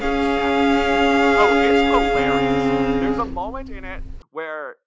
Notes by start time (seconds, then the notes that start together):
0.00 C#4 G#4 F5
2.15 C#3 C4